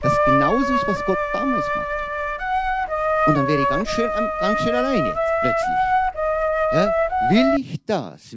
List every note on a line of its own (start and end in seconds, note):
0.02 0.49 D5
0.49 0.96 C#5
0.96 2.38 D5
2.38 2.86 F#5
2.87 3.35 D#5
3.35 3.83 C#5
3.85 5.14 D#5
5.14 5.62 E5
5.62 6.10 F#5
6.14 6.84 D#5
6.84 7.08 E5
7.09 7.33 F#5
7.33 7.57 E5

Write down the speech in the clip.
Das genauso ist, was Gott damals gemacht hat. Und dann wäre ich ganz schön, ganz schön allein jetzt plötzlich. Ja, will ich das?